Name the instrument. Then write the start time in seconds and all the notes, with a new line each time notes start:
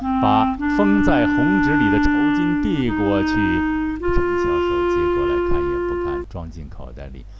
clarinet
0.00 C4
0.57 D4
2.85 D#4
3.99 F4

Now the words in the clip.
把封在红纸里的酬金递过去。陈小手接过来看也不看，装进口袋里，